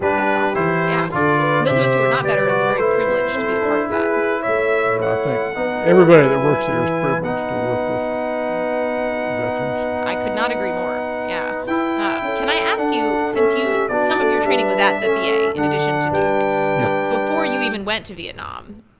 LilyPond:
<<
  \new Staff \with { instrumentName = "trumpet" } { \time 4/4 \tempo 4 = 108 b'4 c''4 d''4 e''4 | d''4 c''2 b'4 | e''4 fis''2 gis''4~ | gis''4 fis''2.~ |
fis''1~ | fis''4 g''2 fis''4 | e''4 d''4 e''2 | fis''4 g''2. | }
  \new Staff \with { instrumentName = "horn" } { \time 4/4 g'2 a'8 b'8 c''4 | b'2 a'4 gis'4 | cis''2 b'2~ | b'1~ |
b'1~ | b'2 a'2~ | a'8 g'8 fis'4 b'4 a'4~ | a'4 b'2. | }
  \new Staff \with { instrumentName = "trombone" } { \time 4/4 d'4 e'4 f'4 g'4~ | g'8 fis'8 e'2.~ | e'2 dis'4 e'4~ | e'4 dis'2.~ |
dis'1~ | dis'4 e'2 d'4 | cis'4 d'2 cis'4 | d'1 | }
  \new Staff \with { instrumentName = "tuba" } { \time 4/4 g4 e4 d4 c4 | g4 a8 b8 c'8 d'8 e'4 | a2 b8 a8 gis8 fis8 | e4 b2.~ |
b1~ | b4 e'4 cis'4 d'4 | a4 b8 a8 g4 a4 | d4 g2. | }
>>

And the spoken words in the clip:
That's awesome. Yeah. And those of us who are not veterans are very privileged to be a part of that. Oh, I think everybody that works there is privileged to work with veterans. I could not agree more. Yeah. Um, can I ask you, since you some of your training was at the VA in addition to Duke, Yeah. before you even went to Vietnam,